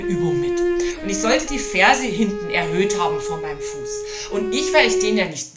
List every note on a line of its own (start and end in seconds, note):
0.00 0.95 F4
0.96 1.44 D#4
1.46 4.31 G#4
4.31 5.26 F#4